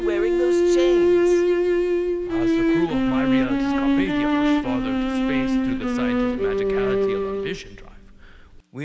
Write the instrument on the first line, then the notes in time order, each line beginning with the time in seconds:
viola
0.00 F4
2.30 E4
2.90 C4
3.47 C#4
4.06 D4
4.63 C4
5.81 B3
6.38 G3